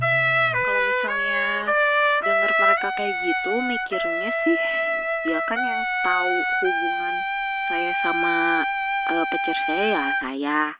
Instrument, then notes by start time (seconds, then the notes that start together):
trumpet
0.01 E5
0.53 B4
1.08 C#5
1.66 D5
2.22 E5
2.77 F#5
3.91 E5
5.55 F#5
6.64 G5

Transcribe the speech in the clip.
Kalau misalnya denger mereka kayak gitu, mikirnya sih ya kan yang tahu hubungan saya sama eh, pacar saya ya saya.